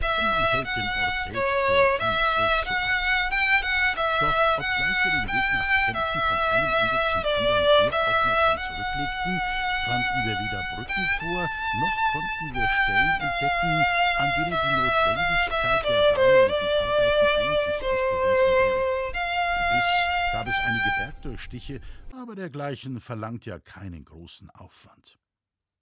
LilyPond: \new Staff \with { instrumentName = "violin" } { \time 4/4 \tempo 4 = 91 e''4 fis''4 cis''4 e''4 | fis''4 g''8 fis''8 e''4 fis''4 | g''4 e''2 d''4 | e''4 fis''2.~ |
fis''8 g''8 a''2 g''4 | f''2 e''4 f''8 e''8 | d''8 c''8 d''2 c''4~ | c''4 f''2 g''4 | }